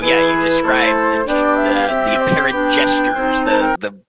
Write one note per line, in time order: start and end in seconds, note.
0.00 0.63 E3
0.00 1.24 E4
0.00 0.61 G#4
0.00 0.63 B4
0.61 1.25 A3
0.61 1.24 A4
0.61 1.27 C5
1.24 1.88 B3
1.24 1.87 D4
1.24 3.14 G4
1.24 1.55 D5
1.55 1.71 E5
1.73 1.88 F5
1.88 2.50 C4
1.88 2.52 C4
1.88 2.19 E5
2.19 2.50 C5
2.50 3.12 B3
2.50 3.14 D4
2.50 3.44 G5
3.14 3.76 C4
3.14 3.76 D#4
3.14 3.45 C5
3.44 3.76 A#4
3.44 3.60 A5
3.60 3.76 G5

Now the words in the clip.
yeah, you describe the the the apparent gestures, the the